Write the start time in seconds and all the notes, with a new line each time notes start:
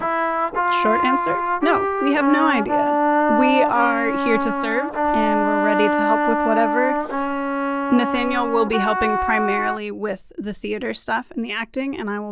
0.00 E4
0.55 F4
1.61 G4
2.18 C#4
2.68 D4
3.73 C#4
4.94 D4
7.10 C#4
8.72 F#4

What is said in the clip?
Short answer no, we have no idea. We are here to serve and we're ready to help with whatever. Nathanael will be helping primarily with the theater stuff and the acting, and I will